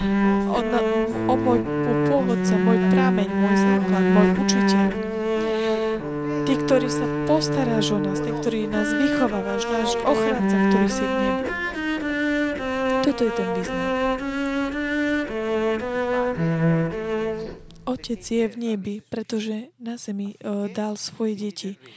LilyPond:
\new Staff \with { instrumentName = "cello" } { \time 4/4 \tempo 4 = 110 g4 a4 a,4 d4 | fis2 g4 fis4 | g4 a2 d4~ | d1 |
d'4 ais4. a8 g4 | c'4 f'8 dis'8 d'4 c'4 | ais4 c'4 cis'4 d'4 | a4 b4 e4 a4 | }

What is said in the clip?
On, o môj pôvodca, môj prámeň, môj základ, môj učiteľ. Ty, ktorý sa postaráš o nás, ty, ktorý nás vychovávaš, náš ochranca, ktorý si v nebi. Toto je ten význam. Otec je v nebi, pretože na zemi uh, dal svoje deti,